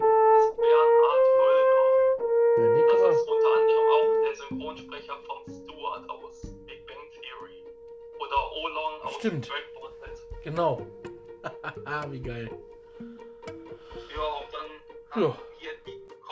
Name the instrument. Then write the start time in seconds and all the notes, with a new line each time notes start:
horn
0.00 A4
0.58 A#4
1.10 C5
2.19 A#4
3.27 A4
4.35 A#4